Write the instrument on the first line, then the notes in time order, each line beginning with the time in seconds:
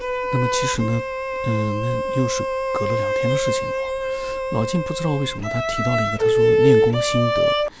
violin
0.00 B4
0.78 C5
5.43 E5
6.19 A4
6.93 D5